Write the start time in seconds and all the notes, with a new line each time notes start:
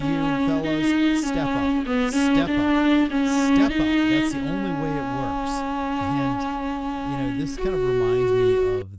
0.00 C#4
0.64 D#4
1.23 C#4
1.86 B3
2.12 C#4
2.47 D4
3.10 C#4
3.69 D#4
4.30 C#4
7.58 F#4